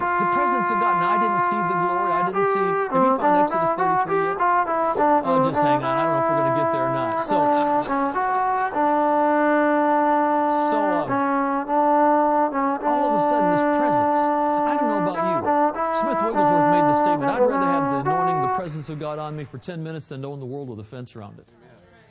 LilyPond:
\new Staff \with { instrumentName = "trombone" } { \time 4/4 \tempo 4 = 103 f'1 | g'4 c'8 d'8 e'8 fis'8 g'8 f'8 | e'8 d'8 c'8 d'8 e'2~ | e'8 d'4 cis'8 fis'4 d'4~ |
d'2. cis'4 | d'4. cis'8 d'2~ | d'2 e'8 d'8 e'4 | d'4. cis'16 b16 cis'4 fis'4 | }